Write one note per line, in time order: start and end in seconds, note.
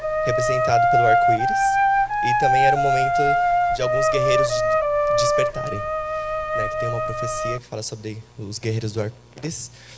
0.00 0.68 D#5
0.68 1.37 F5
1.38 2.07 G5
2.08 2.42 G#5
2.42 2.75 G5
2.75 3.78 F5
3.79 4.13 D#5
4.13 4.47 D5
4.48 4.81 D#5
4.81 5.50 D5
5.52 7.58 D#5